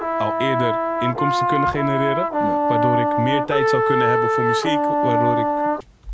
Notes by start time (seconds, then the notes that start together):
0.00 E4
1.16 F4
1.75 E4
2.31 D4
3.50 A4
4.64 D4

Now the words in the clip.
al eerder inkomsten kunnen genereren. Ja, Waardoor ik meer tijd zou kunnen hebben voor muziek. Waardoor ik,